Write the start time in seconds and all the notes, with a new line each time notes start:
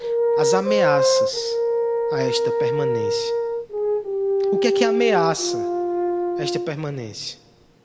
0.00 A#4
0.63 C5
1.33 A#4
3.69 G#4
4.03 G4
5.37 F4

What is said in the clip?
as ameaças a esta permanência. O que é que ameaça esta permanência?